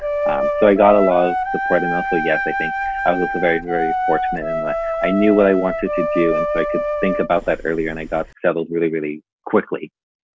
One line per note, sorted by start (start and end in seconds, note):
0.00 0.73 D5
0.75 1.10 E5
1.10 1.44 F#5
1.44 3.64 G5
3.65 4.38 F#5
4.40 5.84 E5
5.84 7.31 D5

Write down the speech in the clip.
Um, so I got a lot of support and also yes, I think I was also very, very fortunate in that I knew what I wanted to do and so I could think about that earlier and I got settled really, really quickly.